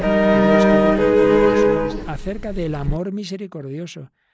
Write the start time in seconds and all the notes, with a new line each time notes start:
0.00 G3 D#4 A#4 D#5
0.95 G#3 G#4 B4